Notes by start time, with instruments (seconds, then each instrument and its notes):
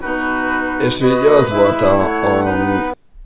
0.00 bassoon B2, clarinet D#4, oboe F#4, flute B4
0.99 bassoon B3, clarinet F#4, oboe B4, flute D#5
1.24 bassoon A#3
1.47 bassoon G#3, clarinet E4, flute E5
1.97 bassoon A3, oboe C#5, flute F#5
2.42 clarinet D#4, oboe B4
2.48 bassoon B3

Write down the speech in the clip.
és ugye az volt a, a